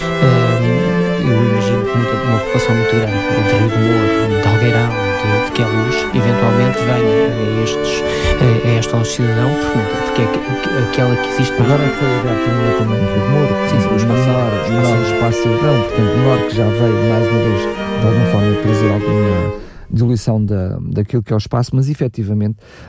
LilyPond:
<<
  \new Staff \with { instrumentName = "violin" } { \time 4/4 \tempo 4 = 98 e''4 d''2 e''4 | fis''4 g''4 e''4 fis''4 | g''4 fis''4 e''4. d''8~ | d''2. fis''4~ |
fis''4 g''2 f''4 | e''4 d''2 dis''4 | f''4 d''4 dis''4 d''4~ | d''4 dis''4. cis''8 c''4 | }
  \new Staff \with { instrumentName = "violin" } { \time 4/4 c''2 b'4 c''4~ | c''4 b'4 a'2 | b'4 fis'4 b'4 a'4 | fis'2. a'4~ |
a'4 g'2.~ | g'8 a'8 b'2 c''4~ | c''4 ais'4 gis'4 ais'4~ | ais'2 gis'8 g'8 gis'4 | }
  \new Staff \with { instrumentName = "viola" } { \time 4/4 g'4 a'4 g'2 | a'4 d'4 e'4 d'4~ | d'2. cis'4 | a2. d'4~ |
d'2. c'8 d'8 | e'8 fis'8 g'2. | f'2 dis'4 f'4~ | f'4 ais4 dis'2 | }
  \new Staff \with { instrumentName = "cello" } { \time 4/4 e4 f4 g4 c'4 | b8 a8 b4 cis'4 d'4 | b4 a4 g4 a4 | d2. d'4 |
c'4 b2 a8 b8 | c'4 g2 c'8 ais8 | a4 ais4 b4 ais4~ | ais8 gis8 g8 f8 dis4 gis4 | }
>>